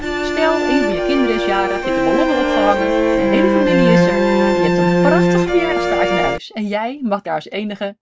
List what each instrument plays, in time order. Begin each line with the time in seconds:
0.00 cello D4, viola F4, violin D5 A5
0.92 cello A#3, violin G5
1.82 cello C4, viola E4, violin C5
2.28 cello A#3, viola D4
2.74 cello A3, viola E4
3.21 cello G3
3.65 cello F3, viola F4, violin A5
4.09 cello G3
4.56 cello F3
5.47 cello A#3, violin D5 F5